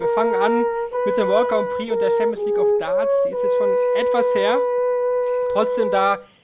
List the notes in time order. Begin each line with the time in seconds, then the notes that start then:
0.00 A#4
0.91 B4
1.87 A#4
2.35 G#4
2.84 C#5
3.31 B4